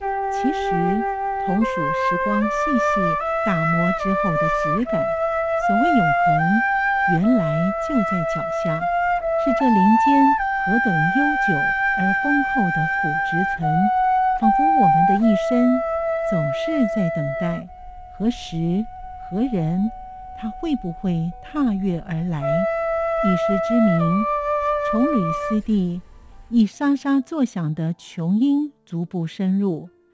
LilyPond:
\new Staff \with { instrumentName = "flute" } { \time 4/4 \tempo 4 = 75 g'2 c''4 d''4 | e''4 d''4 e''4 f''4 | g''4 e''2 f''8 e''8 | a''4 g''2.~ |
g''4 fis''4 g''4 e''4~ | e''2 fis''2~ | fis''1 | e''2 d''2 | }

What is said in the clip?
其实。同属时光细细打磨之后的质感。所谓永恒，原来就在脚下，是这林间何等悠久而丰厚的腐殖层，仿佛我们的一生总是在等待何时何人，他会不会踏月而来？一时之名，重履斯地，以沙沙作响的琼音逐步深入。